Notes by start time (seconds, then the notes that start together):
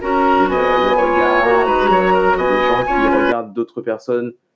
0.00 C#4 F#4 A#4 A#5
0.48 B3 D#5 G#5
0.96 F4 C#5
1.42 A#3 F#4 A#5
1.65 G#3 B4
1.88 F#3 C#5
2.13 A#4
2.36 B3 D#5 G#5
2.86 C#4 F4 C#5
3.11 B4